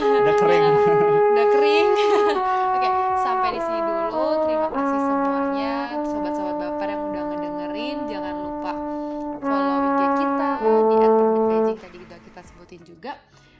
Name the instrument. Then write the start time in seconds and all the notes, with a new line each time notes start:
trombone
0.00 G#4
2.34 F#4
3.53 E4
4.12 D#4
4.73 C#4
5.89 D4
9.41 C#4
10.58 A3